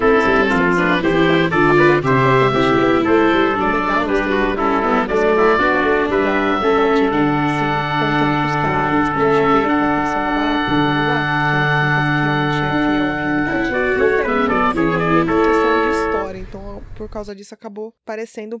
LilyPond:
<<
  \new Staff \with { instrumentName = "oboe" } { \time 4/4 \tempo 4 = 118 a'4. b'8 c''4 d''4 | e''2 c''4 d''4 | b'4 a'4 d''2 | e''2 fis''2~ |
fis''2 e''4 fis''4~ | fis''1~ | fis''1 | e''8 d''8 cis''8 d''8 cis''2 | }
  \new Staff \with { instrumentName = "trumpet" } { \time 4/4 e'4 f'4 g'4 a'8 b'8 | c''4 g'4 a'2 | g'8 fis'8 e'4 d'8 e'8 fis'4 | b'4 a'2.~ |
a'1~ | a'1~ | a'2. d''8 cis''8 | b'8 a'8 gis'4 a'2 | }
  \new Staff \with { instrumentName = "viola" } { \time 4/4 c'4. d'8 e'4 f'4 | g'4 e'2 d'4~ | d'4 cis'8 b8 a4 d'4~ | d'4 cis'4 d'2~ |
d'2 cis'4 d'4~ | d'1~ | d'2~ d'8 e'8 fis'4 | b4 e'2. | }
  \new Staff \with { instrumentName = "tuba" } { \time 4/4 a8 g8 f4 e4 d4 | c4 c'8 b8 a8 g8 fis4 | g2 fis4 b8 a8 | g4 a4 d2~ |
d4 fis8 d8 a4 d'4~ | d'4 d2.~ | d4 d'4. cis'8 b8 a8 | gis8 fis8 e4 a2 | }
>>